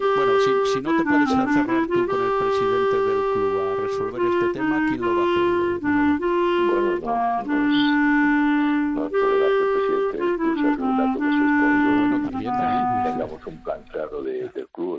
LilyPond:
\new Staff \with { instrumentName = "clarinet" } { \time 4/4 \tempo 4 = 145 g'2 e'8 d'8 c'8 d'8 | e'8 f'8 g'2.~ | g'2 f'4 dis'4 | f'2 d'4 f'4~ |
f'4 ais4 d'2~ | d'2 g'2~ | g'8 f'8 e'8 d'8 c'4 d'4~ | d'4.~ d'16 c'16 b2 | }